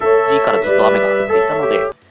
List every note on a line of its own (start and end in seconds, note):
0.00 0.65 A3
0.00 0.63 A4
0.00 0.66 C#5
0.00 1.90 E5
0.63 1.28 G3
0.63 1.27 B4
0.63 1.29 D5
1.28 1.92 A3
1.28 1.60 A4
1.28 1.92 C#5
1.61 1.92 G4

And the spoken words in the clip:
時からずっと雨が降っていたので、